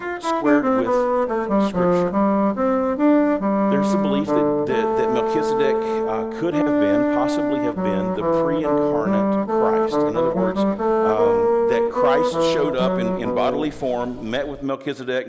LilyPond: \new Staff \with { instrumentName = "bassoon" } { \time 4/4 \tempo 4 = 141 f'8 e'8 d'8 c'8 b4 a8 g8 | f4 g4 c'4 d'4 | g2 d4 a4~ | a2.~ a16 d'8.~ |
d'2~ d'16 fis4 e8.~ | e16 d4 g4 a4 d8 e16~ | e16 fis8 g8 a4 ais4.~ ais16 | b4 e4 fis4 b,4 | }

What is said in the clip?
squared with Scripture. There's the belief that, that, that Melchizedek uh, could have been, possibly have been, the pre incarnate Christ. In other words, um, that Christ showed up in, in, bodily form, met with Melchizedek.